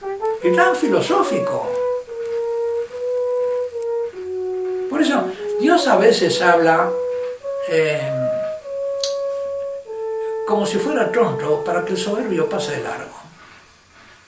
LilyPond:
\new Staff \with { instrumentName = "horn" } { \time 4/4 \tempo 4 = 146 g'8 a'8 b'4 ais'8 b'8 cis''4 | b'4 ais'2 b'4~ | b'4 ais'4 fis'2 | e'8 fis'8 gis'4 cis''4 b'4~ |
b'2 cis''4 dis''4~ | dis''4 cis''2. | a'1~ | a'1 | }